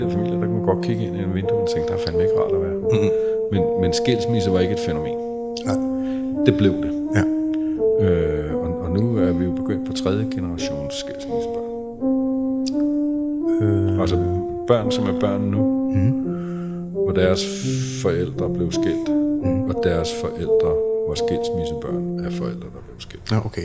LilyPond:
\new Staff \with { instrumentName = "tuba" } { \time 4/4 \tempo 4 = 85 f2 ais4 a8 g8 | a4 ais2. | c'4 d'4 dis'4 a4 | b4 c'2 cis'4 |
ais4 c'4 d'4 e'4 | f'4 b4 c'4 f4 | g4 c4 f8 e'8 d'8 c'8 | ais4 a4 ais4 f4 | }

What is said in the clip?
der familier, der kunne man godt kigge ind i en vindue og tænke, der er fandme ikke rart at være. Mm-hmm. Men, men skilsmisse var ikke et fænomen. Nej. Det blev det. Ja. Øh, og, og nu er vi jo begyndt på tredje generations skilsmissebørn. Øh. Altså børn, som er børn nu, mm. hvor deres forældre blev skilt, mm. og deres forældre var skilsmissebørn af forældre, der blev skilt. ja, okay,